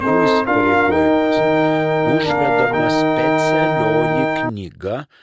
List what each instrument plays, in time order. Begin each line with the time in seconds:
0.00 tuba C4, trombone D#4, horn A4, trumpet C5
0.45 tuba D4, trombone F4, horn A#4, trumpet F5
0.90 trombone D#4, tuba D#4, trumpet G5
1.37 tuba D#3
2.23 tuba A#3, trombone D4, trumpet F5
2.73 tuba D#3, trombone D#4, trumpet G5
4.09 tuba D#4